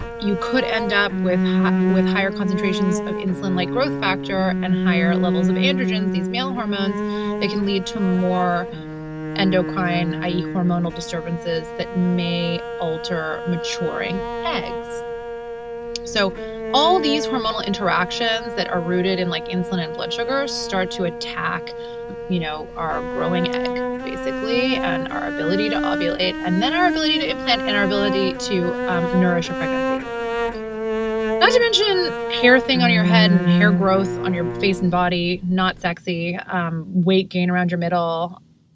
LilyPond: \new Staff \with { instrumentName = "cello" } { \time 4/4 \tempo 4 = 55 ais4 fis4 gis4 cis4 | fis2 gis4 ais4 | dis2 ais2~ | ais2. a4 |
ais1~ | ais4 b4 c'4 d'4 | dis'4 c'4 b4 c'8 ais8 | a4 ais4 f4 ais,4 | }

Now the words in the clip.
you could end up with with higher concentrations of insulin like growth factor and higher levels of androgens these male hormones they can lead to more endocrine i.e hormonal disturbances that may alter maturing eggs. So all these hormonal interactions that are rooted in like insulin and blood sugar start to attack you know our growing egg basically, and our ability to ovulate, and then our ability to implant and our ability to um, nourish a pregnancy. Not to mention hair thing on your head and hair growth on your face and body, not sexy, um, weight gain around your middle.